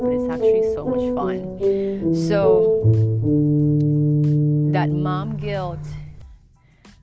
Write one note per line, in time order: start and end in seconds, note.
0.00 0.39 B3
0.39 0.79 A3
0.85 1.20 B3
1.20 1.59 F#3
1.59 1.99 G3
2.01 2.41 E3
2.41 2.81 A3
2.82 3.21 A2
3.21 5.21 D3